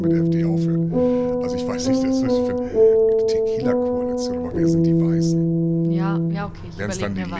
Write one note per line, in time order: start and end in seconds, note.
0.00 0.91 E3
0.93 1.83 B3
1.84 2.25 C4
2.25 2.71 B3
2.73 3.62 A3
3.62 4.52 B3
4.54 6.36 E3